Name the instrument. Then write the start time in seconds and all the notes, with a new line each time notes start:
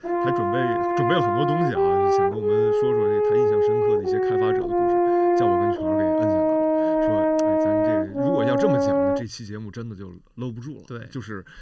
horn
0.03 F4
1.73 G4
2.32 G#4
4.03 F#4
4.61 F4
5.76 D#4
8.07 C#4